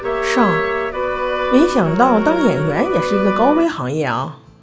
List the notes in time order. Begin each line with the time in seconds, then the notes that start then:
0.00 A#3 G4 C#5 E5
0.91 B3 F#4 B4 D5
1.84 F#3 A#4 C#5
2.73 B3 B4 D5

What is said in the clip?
上。没想到当演员也是一个高危行业啊！